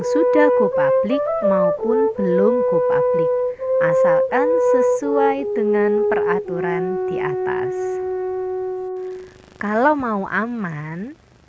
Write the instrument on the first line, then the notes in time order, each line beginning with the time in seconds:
horn
0.00 B4
0.71 C5
1.09 D5
1.26 E5
1.42 D5
1.79 A4
2.15 B4
3.58 C5
4.29 B4
5.01 A4
5.38 G#4
6.45 F#4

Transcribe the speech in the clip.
sudah go public maupun belum go public asalkan sesuai dengan peraturan di atas. Kalau mau aman,